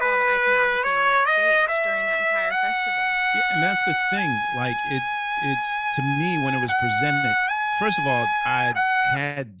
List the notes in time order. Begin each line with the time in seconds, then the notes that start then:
0.00 B4
0.83 C#5
1.25 D#5
1.67 E5
2.50 F#5
4.17 G#5
6.68 F#5
7.48 G#5
8.75 F#5